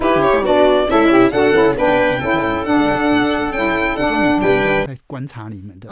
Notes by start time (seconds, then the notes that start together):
0.00 E4 G4 B4
0.21 C#5
0.42 B3 D4 F#4 D5
0.88 C#4 E4 A4 E5
1.09 G4
1.30 D4 F#4 A4 F#5
1.53 C#4 E4
1.76 B3 D4 B4 G5
2.19 C#4 E4 A4
2.64 D4 F#5
3.51 C#4 E4 G5
3.96 D4 F#5
4.41 G3 B4 G5